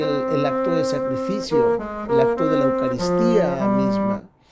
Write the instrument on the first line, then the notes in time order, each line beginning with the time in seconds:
bassoon
0.00 C4
1.50 A#3
1.78 G#3
2.07 A#3
2.36 C4
2.98 F3
3.58 G3